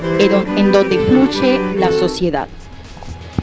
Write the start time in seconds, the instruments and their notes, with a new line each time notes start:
0.00 cello E3, viola G3, violin E4 C5
0.24 cello F#3, viola A3
0.44 cello G3, viola B3, violin D4 B4
0.65 violin G4
0.79 viola C4
0.88 cello D3, viola D4, violin A4
1.12 violin F#4
1.31 cello G3, violin G4 B4
1.54 cello F#3
1.75 cello E3, viola C4, violin F#4 A4
1.97 cello D#3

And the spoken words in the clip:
en donde influye la sociedad.